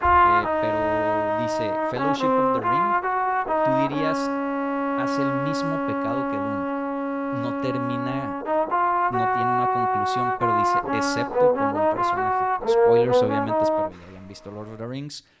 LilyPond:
\new Staff \with { instrumentName = "trombone" } { \time 4/4 \tempo 4 = 138 f'4 dis'2.~ | dis'8 cis'8 c'4 f'4 fis'4 | dis'4 cis'2.~ | cis'1~ |
cis'2.~ cis'8 dis'8 | f'4 fis'2. | f'4 cis'4 b8 cis'8 dis'8 f'8 | fis'4 ais4 b8 cis'8 dis'4 | }